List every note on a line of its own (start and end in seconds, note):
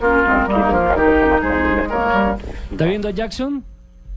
0.00 0.23 A#3
0.00 0.24 C#4
0.00 0.48 F4
0.00 1.42 A#4
0.24 0.46 G#3
0.24 0.48 C4
0.46 0.70 G3
0.46 0.96 A#3
0.46 0.73 D#4
0.70 0.93 F3
0.70 0.96 F4
0.95 1.42 D#3
0.95 1.89 D#4
0.95 1.41 G4
1.41 2.12 G#3
1.41 1.88 G#4
1.41 1.89 C5
1.89 2.36 A#3
1.89 2.36 A#4
1.89 2.37 C#5
2.12 2.36 G3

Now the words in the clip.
tranquilo en casa con la familia compartiendo. ¿Está viendo a Jackson?